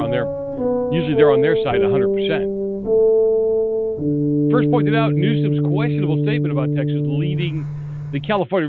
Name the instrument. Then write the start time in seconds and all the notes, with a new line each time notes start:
tuba
0.00 C#4
0.57 B3
1.12 A3
1.70 G3
2.85 A3
3.97 D3